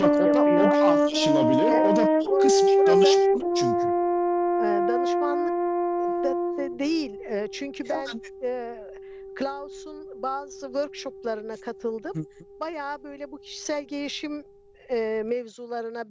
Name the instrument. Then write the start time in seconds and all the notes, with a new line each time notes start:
horn
0.00 D4
1.12 D#4
2.26 G4
3.41 F4
6.80 G4